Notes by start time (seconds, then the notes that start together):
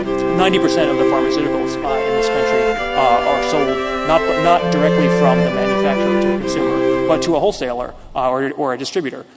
0.00 C3 E4 G4 C5
1.84 A3 A4 C5 F5
2.77 B3 G4 D5
3.66 C4 E5
4.12 A4 C5
4.37 A#4
4.57 F3 A4 D5
5.47 G3 G4 B4
5.95 F4
6.40 C3 E4 G4 C5